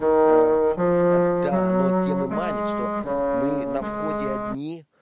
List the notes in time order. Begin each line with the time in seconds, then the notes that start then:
0.00 D#3
0.76 F3
1.50 F#3
2.30 G#3
3.04 C#3
3.80 G#3